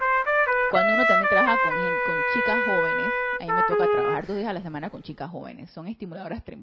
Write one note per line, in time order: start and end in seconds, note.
0.00 0.25 C5
0.25 0.46 D5
0.46 0.71 B4
0.74 1.23 E5
1.23 1.47 D5
1.47 1.70 C5
1.70 3.43 B4
3.47 3.71 A4
3.71 4.20 G#4